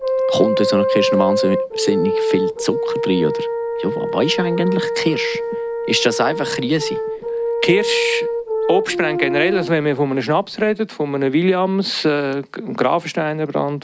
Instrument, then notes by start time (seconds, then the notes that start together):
horn
0.00 C5
1.70 A4
2.56 A#4
6.77 A4
7.22 A#4
8.46 A4
8.88 F4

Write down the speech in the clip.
Kommt in so einer Kirsche wahnsinnig viel Zucker drin, oder? Ja, was ist eigentlich Kirsch? Ist das einfach Krise? Kirsch Obstbrand generell, also wenn wir von einem Schnaps reden, von einem Williams, äh, Grafensteiner Brand,